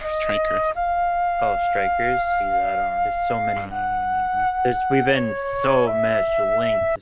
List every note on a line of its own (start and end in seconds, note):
0.00 0.73 D#5
0.75 3.67 F5
3.68 5.13 F#5
5.13 5.86 C#5
5.86 6.96 E5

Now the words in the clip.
strikers. Oh, strikers. Jeez, I don't. There's so many. Uh, There's we've been so much linked to